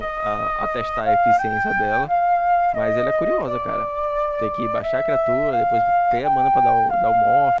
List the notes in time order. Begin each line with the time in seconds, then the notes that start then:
0.00 D#5
1.04 F5
1.38 G5
2.07 F5
2.73 D#5
3.46 D5
4.82 E5
5.50 F5
6.23 G5
6.90 F5